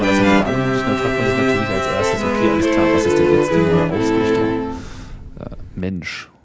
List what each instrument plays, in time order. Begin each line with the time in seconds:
0.00 cello G3, viola D4, violin B4 G5
0.23 violin F5
0.43 cello C3, viola C4, violin G4 E5
1.75 cello C4
1.97 violin A4
2.16 cello G#3, viola B3, violin B4
2.40 viola E4
2.61 cello A3, violin A4 C5
3.04 cello D3, viola F4, violin B4
3.49 cello E3, viola E4, violin G#4
3.69 viola D4
3.90 cello A2, viola C4, violin E4 A4